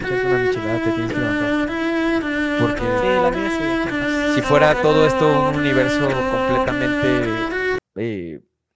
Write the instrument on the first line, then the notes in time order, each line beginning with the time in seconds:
cello
0.03 F#4
0.54 E4
1.12 D4
1.68 E4
2.21 D4
2.78 B3
3.33 E4
3.89 D4
4.43 C4
4.72 B3
4.85 C4
5.54 D4
6.12 C4
6.68 D4
7.24 E4
7.51 F#4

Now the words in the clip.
echarte una michelada, te tienes que levantar. Porque Sí, la vida sigue, compas. si fuera todo esto un universo completamente eh,